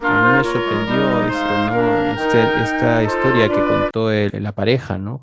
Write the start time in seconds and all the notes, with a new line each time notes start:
0.00 A#3 D4 F4 A#4
0.21 D#4 C5
0.40 F4 A#4 C#5
0.65 G#3
0.85 G3 D#4 D#5
1.27 G#3 C5 F5
1.72 A#3 D4 A#4
2.15 D#3 D#4 G5
2.59 D#4
3.02 F4 A4 C5
3.47 D4 B4 D5